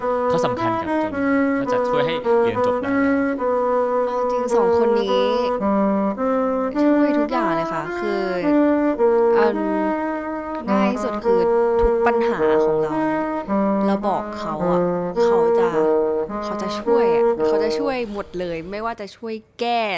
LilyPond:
\new Staff \with { instrumentName = "bassoon" } { \time 4/4 \tempo 4 = 107 b4 e'8 dis'8 cis'4 b4 | ais8 b8 cis'4 b2 | ais4 b4 g4 c'4 | d'4 e'4 f'4 d'4 |
ais4 dis'2 g8 gis8 | ais2 dis4 dis'4 | g4 gis4 f4 ais4 | dis4 gis4 ais4 dis4 | }